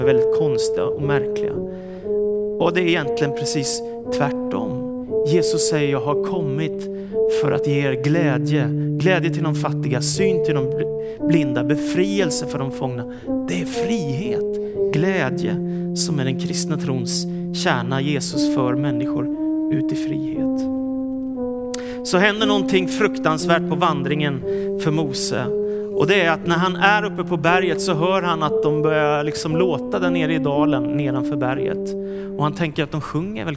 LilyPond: \new Staff \with { instrumentName = "tuba" } { \time 4/4 \tempo 4 = 59 a4 gis8 fis8 gis4 ais4 | b4 a4 g4 a4 | d2 a4 d'4 | b4 c'8 ais8 gis8 g8 f4~ |
f2 d'4 dis'4 | c'4 b4 c'4 f4 | g4 gis8 g8 f4 g4 | a4 b8 c'8 d'4 g4 | }